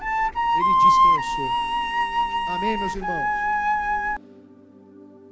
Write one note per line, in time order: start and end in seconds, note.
0.00 0.30 A5
0.34 0.60 A#5
0.60 1.17 C6
1.17 2.95 A#5
3.01 4.17 G#5